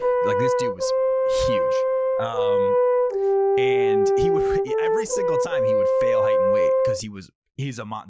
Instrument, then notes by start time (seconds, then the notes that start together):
horn
0.00 B4
0.79 C5
2.33 B4
3.11 G4
4.66 A4
5.09 B4
5.48 C5